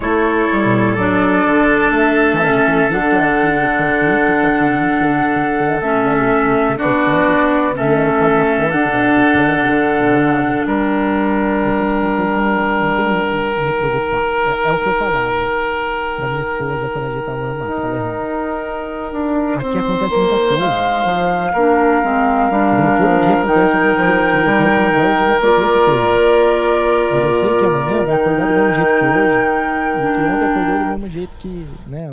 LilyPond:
<<
  \new Staff \with { instrumentName = "flute" } { \time 4/4 \tempo 4 = 62 cis''4 d''4 e''4 fis''4~ | fis''2 e''4 d''4 | e''4 fis''2 g''4~ | g''1~ |
g''1~ | g''4~ g''16 f''2~ f''8.~ | f''16 g''2 d''4.~ d''16~ | d''4 g''2. | }
  \new Staff \with { instrumentName = "oboe" } { \time 4/4 a'1~ | a'2. fis'4 | a'2. ais'4~ | ais'1~ |
ais'1~ | ais'16 c''2 ais'4.~ ais'16~ | ais'1~ | ais'1 | }
  \new Staff \with { instrumentName = "clarinet" } { \time 4/4 e'4 d'4. cis'8 d'4~ | d'2 cis'4 d'4 | cis'4 d'2.~ | d'2 dis'2~ |
dis'1~ | dis'2~ dis'16 d'8 c'8 d'8.~ | d'16 dis'2 f'4.~ f'16~ | f'4 dis'2 d'4 | }
  \new Staff \with { instrumentName = "bassoon" } { \time 4/4 a8 g8 fis8 d8 a4 d4~ | d2 a4 b4 | a4 d'4 d4 g4~ | g2 dis2~ |
dis2~ dis16 dis'4. d'16~ | d'16 c'8 ais8 gis8 f8 ais8 gis8 g8 f16~ | f16 dis8 f8 g8 dis8 ais4.~ ais16 | ais,4 dis2. | }
>>